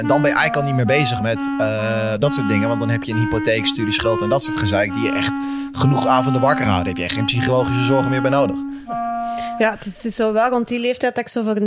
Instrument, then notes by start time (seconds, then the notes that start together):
clarinet
0.00 D4
0.39 A#3
0.82 B3
1.32 C#4
1.73 G#3
2.21 C#4
3.07 D#4
3.53 C#4
3.75 D#4
3.99 F4
4.40 D#4
4.84 C#4
5.73 C4
7.08 C#4
7.32 C4
7.54 C#4
8.85 A#3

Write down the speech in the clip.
En dan ben je eigenlijk al niet meer bezig met eh, dat soort dingen. Want dan heb je een hypotheek, studieschuld en dat soort gezeik... die je echt genoeg avonden wakker houden. Heb je echt geen psychologische zorgen meer bij nodig. Ja, het is, het is zo wel rond die leeftijd dat ik zo voor de